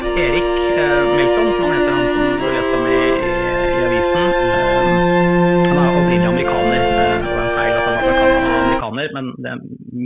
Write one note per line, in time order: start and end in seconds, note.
0.00 1.62 A#3
0.00 2.40 F4
0.00 2.40 D5
0.00 3.21 A#5
1.62 2.39 D4
2.39 3.19 E4
2.39 3.20 G4
2.39 7.20 C5
3.21 8.01 F4
3.21 4.82 F4
3.21 6.41 A5
4.83 6.40 F3
6.40 7.20 A3
6.40 7.21 F5
7.20 8.00 A#3
7.20 8.00 D5
7.20 8.80 G5
8.00 8.80 C4
8.00 8.80 E4
8.00 8.40 C5
8.44 8.80 A#4